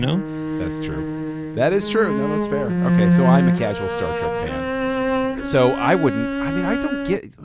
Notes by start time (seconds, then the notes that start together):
0.00 D#3
1.79 G#3
2.68 F3
3.57 A#3
4.48 C4
5.39 C#4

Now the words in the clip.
know? That's true. That is true. No, that's fair. Okay, so I'm a casual Star Trek fan. So I wouldn't. I mean, I don't get